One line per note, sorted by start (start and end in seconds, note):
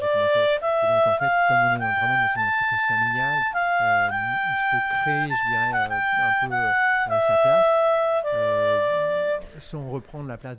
0.00 0.59 D5
0.61 1.19 E5
1.19 1.78 F5
1.78 2.36 G5
2.36 3.53 A5
3.53 4.09 F5
4.09 5.27 G5
5.29 5.72 A5
5.72 5.87 F#5
5.89 6.48 G5
6.49 7.08 F#5
7.08 8.23 E5
8.23 9.40 D5